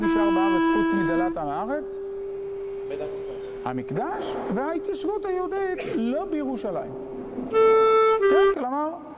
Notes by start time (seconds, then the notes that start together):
0.00 E4
1.35 G4
7.51 A4
8.19 G4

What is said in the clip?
נשאר בארץ חוץ מדלת הארץ? המקדש וההתיישבות היהודית לא בירושלים. כן? כלומר,